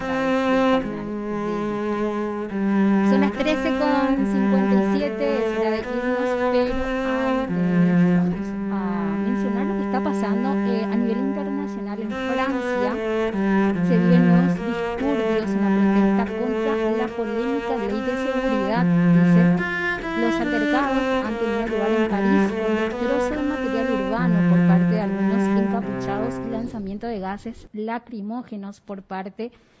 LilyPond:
\new Staff \with { instrumentName = "cello" } { \time 4/4 \tempo 4 = 72 c'4 gis2 g4 | c'4 g4 a4 b4 | c'4 f4 g2~ | g2~ g8 c'8 b8 a8 |
g8 f4 ais8 a8 g4 a8~ | a8 ais4 c'4 f4 f'8 | e'8 d'8 c'8 ais8 a8 g8 a8 b8 | c'4 f4 g4 c4 | }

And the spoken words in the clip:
través del canal de YouTube. Son las 13 con 57, es hora de irnos, pero antes vamos a mencionar lo que está pasando eh, a nivel internacional en Francia. Se viven nuevos disturbios en la protesta contra la polémica ley de seguridad, dice. Los altercados han tenido lugar en París con destrozo de material urbano por parte de algunos encapuchados y lanzamiento de gases lacrimógenos por parte